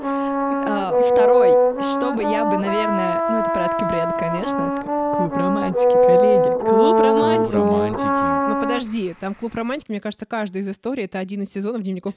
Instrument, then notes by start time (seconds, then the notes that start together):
trombone
0.00 C#4
0.87 B3
1.74 C#4
2.19 D4
2.65 E4
4.41 C#4
4.85 D4
5.29 C#4
5.71 B3
6.61 A3
7.49 G#3
7.95 C#4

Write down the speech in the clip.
А, Второй, чтобы я бы, наверное, ну это порядки бред, конечно. Клуб романтики, коллеги. Клуб романтики. Клуб романтики. Ну, подожди, там клуб романтики, мне кажется, каждая из историй это один из сезонов дневников